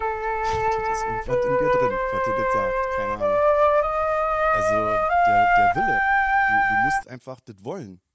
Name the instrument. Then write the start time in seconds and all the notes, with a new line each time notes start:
flute
0.00 A4
1.28 B4
1.90 C5
3.19 D5
3.82 D#5
5.09 F5
5.74 G5